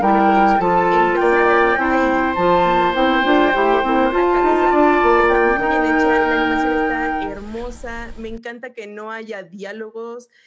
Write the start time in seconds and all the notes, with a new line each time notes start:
0.00 G3 E4 A#4 G5
0.59 F3 F4 A4 A5
1.16 A#3 D5 G5
1.76 C4 E4 C5
2.34 F3 F4 A5
2.93 C4 E4 G5
3.23 D4 F4
3.53 E4 G4
3.83 C4 E4
4.11 F4 A5
4.42 D#4
4.70 D4 D5
5.02 A#3
5.28 G5
5.57 D#3 D#4 A#4